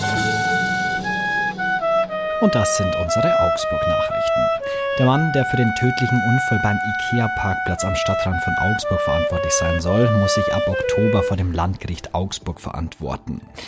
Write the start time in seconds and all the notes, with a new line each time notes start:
0.00 F#5
1.02 G#5
1.57 F#5
1.80 E5
2.08 D#5
3.07 E5
3.58 D#5
4.08 E5
4.60 C#5
5.11 F#5
7.77 E5
8.30 F#5
8.81 D5
9.30 C#5
9.84 D5
10.70 C5
10.82 B4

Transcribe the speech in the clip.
Und das sind unsere Augsburg-Nachrichten. Der Mann, der für den tödlichen Unfall beim IKEA-Parkplatz am Stadtrand von Augsburg verantwortlich sein soll, muss sich ab Oktober vor dem Landgericht Augsburg verantworten.